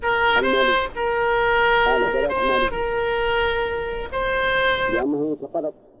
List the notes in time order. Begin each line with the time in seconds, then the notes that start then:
0.02 A#4
0.42 C5
0.95 A#4
2.28 C5
2.71 A#4
4.12 C5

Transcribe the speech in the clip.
المالية. أعلى العبادات المالية. لأنه يتقرب.